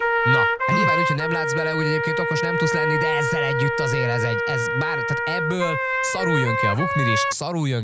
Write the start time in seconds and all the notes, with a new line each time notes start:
0.00 A#4
0.59 C5
1.18 A#4
5.59 C5
6.18 A#4
6.45 C5
6.78 C#5